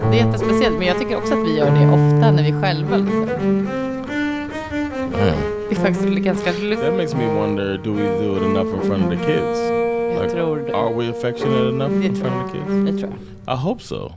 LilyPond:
\new Staff \with { instrumentName = "double bass" } { \time 4/4 \tempo 4 = 147 a,4 a4 gis4 a4 | d2. g8 a8 | b16 g8. c'4 d'4 dis'8 d'8 | c'8 ais8 gis4 f8 g4 gis8~ |
gis8 ais4 dis2 ais8~ | ais8 a4 g8 f8 ais4.~ | ais1 | a4 g4 fis4 g4 | }